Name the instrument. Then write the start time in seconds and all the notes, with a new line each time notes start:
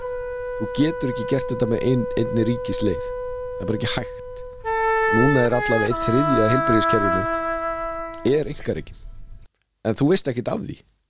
oboe
0.00 B4
4.64 A4
5.50 G#4
5.89 E4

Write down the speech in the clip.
Þú getur ekki gert þetta með ein, einni ríkis leið það er bara ekki hægt. Og núna er allavega eitt þriðja helberiskerfinu er engareikin en þú veist ekkit af því.